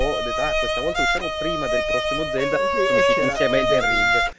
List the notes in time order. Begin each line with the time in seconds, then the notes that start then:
0.00 D#5
0.94 F5
1.20 D#5
2.38 C#5
3.35 D#5
3.80 F5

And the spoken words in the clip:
Ho detto, ah, questa volta usciamo prima del prossimo Zelda. Sì, sono usciti insieme a Elden Elden Ring.